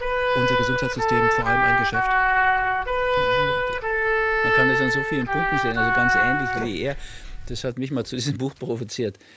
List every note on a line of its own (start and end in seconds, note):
0.00 0.95 B4
0.98 1.44 A4
1.44 1.92 G4
1.92 2.85 F#4
2.85 3.81 B4
3.82 5.25 A4
5.26 5.74 G4
5.74 6.70 F#4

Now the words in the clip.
unser Gesundheitssystem vor allem ein Geschäft? Eindeutig. Man kann das an so vielen Punkten sehen, also ganz ähnlich wie er. Das hat mich mal zu diesem Buch provoziert.